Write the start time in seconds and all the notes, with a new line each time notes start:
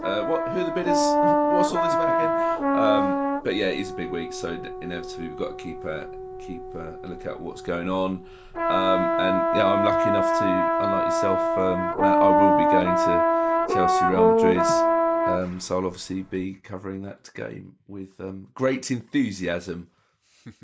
0.00 E4
0.85 D4
1.74 E4
2.58 C#4
3.42 F#4
8.55 E4
11.99 D4
12.83 E4
13.69 F#4
14.14 A3
14.55 E4